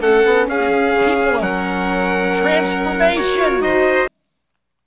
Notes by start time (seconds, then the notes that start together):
0.00 A3 C#4 A4 F#5
0.25 B3
0.47 C#4 G#4 F5
0.95 C#3
1.39 F#3 A#4 F#5
3.14 F#4 C#5
3.37 F4
3.60 D#4 C5 D#5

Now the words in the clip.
this people of transformation.